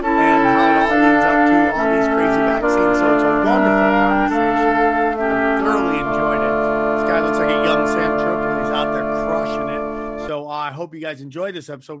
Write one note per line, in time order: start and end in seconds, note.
0.00 0.86 C#4
0.00 0.87 E4
0.00 2.17 A4
0.00 0.44 A5
0.44 0.86 G5
0.87 1.73 D4
0.87 1.74 F5
1.74 2.60 A3
1.74 2.59 C#4
1.74 2.61 E5
2.17 2.60 G4
2.59 2.98 A#3
2.59 5.16 D4
2.59 3.45 F4
2.59 3.47 D5
2.98 3.41 A3
3.42 4.27 G3
3.42 4.29 A#4
3.48 3.90 E5
3.90 4.08 F5
4.08 4.30 G5
4.29 6.02 A3
4.29 5.15 A4
4.29 5.16 F5
5.16 6.01 C#4
5.16 5.62 G4
5.16 5.59 E5
5.60 10.28 F4
5.60 10.28 D5
6.01 10.28 D3
6.01 10.28 A3